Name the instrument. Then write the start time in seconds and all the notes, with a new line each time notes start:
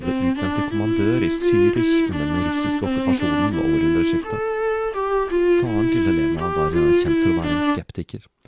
viola
0.01 C4
0.35 D4
0.70 E4
1.41 F4
1.75 E4
2.12 D4
2.82 C4
3.19 D4
3.51 E4
4.24 A4
4.93 G4
5.30 F4
5.65 E4
6.39 G4
6.73 F4
7.06 E4
7.42 D4